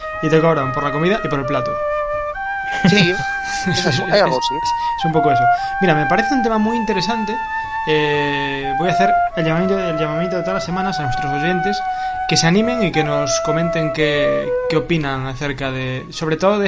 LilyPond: \new Staff \with { instrumentName = "flute" } { \time 4/4 \tempo 4 = 129 dis''2. d''4~ | d''4 g''2.~ | g''4 ais''4.~ ais''16 g''16 f''4 | g''2 a''2~ |
a''2~ a''8 g''8 f''4 | e''2. fis''4~ | fis''2. e''8. g''16 | e''2 d''4 b'4 | }